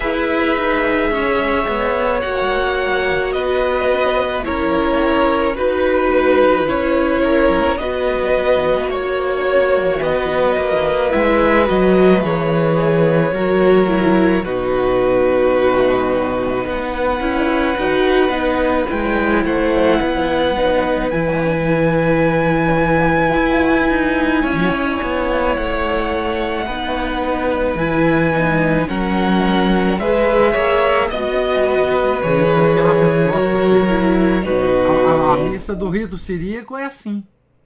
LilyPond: <<
  \new Staff \with { instrumentName = "violin" } { \time 4/4 \tempo 4 = 54 e''2 fis''4 dis''4 | cis''4 b'4 cis''4 dis''4 | cis''4 dis''4 e''8 dis''8 cis''4~ | cis''4 b'2 fis''4~ |
fis''4 g''8 fis''4. gis''4~ | gis''2. fis''4~ | fis''4 gis''4 fis''4 e''4 | dis''4 cis''2 b'4 | }
  \new Staff \with { instrumentName = "violin" } { \time 4/4 b'4 cis''2 b'4 | ais'4 b'4. ais'8 b'4 | cis''4 b'2. | ais'4 fis'2 b'4~ |
b'4. c''8 b'2~ | b'2 cis''2 | b'2 ais'4 b'8 cis''8 | dis''8 b'4. ais'4 fis'4 | }
  \new Staff \with { instrumentName = "viola" } { \time 4/4 gis'2 fis'2 | e'4 fis'4 e'4 fis'4~ | fis'2 e'8 fis'8 gis'4 | fis'8 e'8 dis'2~ dis'8 e'8 |
fis'8 dis'8 e'4. dis'8 e'4~ | e'1 | dis'4 e'8 dis'8 cis'4 gis'4 | fis'4 gis'4 fis'8 e'8 dis'4 | }
  \new Staff \with { instrumentName = "cello" } { \time 4/4 e'8 dis'8 cis'8 b8 ais4 b4 | cis'4 dis'4 cis'4 b4 | ais4 b8 ais8 gis8 fis8 e4 | fis4 b,2 b8 cis'8 |
dis'8 b8 gis8 a8 b4 e4~ | e4 e'8 dis'8 cis'8 b8 a4 | b4 e4 fis4 gis8 ais8 | b4 e4 fis4 b,4 | }
>>